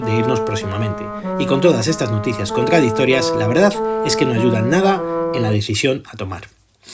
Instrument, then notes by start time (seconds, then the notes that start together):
bassoon
0.00 A3
0.60 G#3
1.22 F#3
1.86 G#3
2.47 A3
3.08 E3
3.72 A3
4.34 F#3
4.93 E3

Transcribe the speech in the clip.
de irnos próximamente. Y con todas estas noticias contradictorias, la verdad es que no ayudan nada en la decisión a tomar.